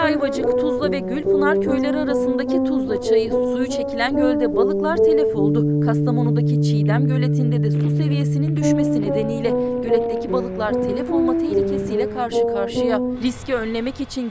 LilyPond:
\new Staff \with { instrumentName = "tuba" } { \time 4/4 \tempo 4 = 146 d'8 cis'8 b4 fis4 g4 | c'4 b4 c'4 b8 a8 | b4 cis'4 d'4 g4 | a4 d2.~ |
d1~ | d4 d'4 cis'4 b4 | ais4 fis4 b4 e'4 | g4 gis4 ais4 b4 | }